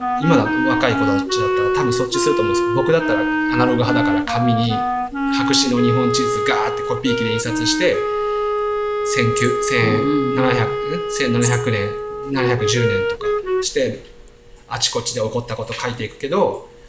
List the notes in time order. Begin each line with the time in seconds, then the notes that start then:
0.00 B3
0.21 C#4
0.43 D#4
0.86 C#4
1.26 F#4
2.10 F4
2.97 D#4
3.83 D4
4.25 A#3
4.66 B3
5.11 C#4
5.74 G#4
7.03 A#4
7.45 D#4
7.90 G#4
12.34 F#4
12.56 G#4
12.73 A#4
13.19 G#4
13.42 F#4